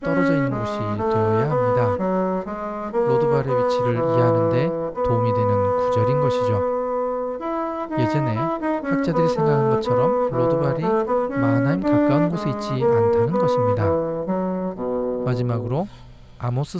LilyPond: \new Staff \with { instrumentName = "bassoon" } { \time 4/4 \tempo 4 = 122 cis'4 gis4 a4 b4 | fis4 gis4 ais4 b4 | e2 b2~ | b2. e'4 |
dis'4 e'8 dis'8 cis'8 b8 a4 | b4 e4 a8 b8 cis'4 | d'4 gis4 ais4 b4 | e4 fis4 b,2 | }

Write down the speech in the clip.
떨어져 있는 곳이 되어야 합니다. 로드발의 위치를 이해하는데 도움이 되는 구절인 것이죠. 예전에 학자들이 생각한 것처럼 로드발이 마하나임 가까운 곳에 있지 않다는 것입니다. 마지막으로 아모스